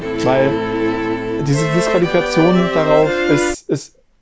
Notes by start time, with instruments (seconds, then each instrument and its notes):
0.00 cello A2, viola C4, violin E4 A4
1.51 cello A3, viola A4, violin C5 E5
2.01 cello B3, viola G4, violin D5 G5
2.52 cello C4, violin E5
2.77 violin C5
3.04 cello D4, viola F4, violin F5
3.28 violin B4